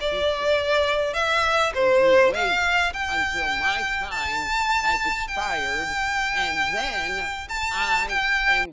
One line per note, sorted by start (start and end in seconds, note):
0.00 1.13 D5
1.13 1.72 E5
1.74 2.33 C5
2.34 2.93 F5
2.93 4.11 G5
4.11 5.27 A5
5.27 7.48 G5
7.48 8.07 A5
8.08 8.66 G5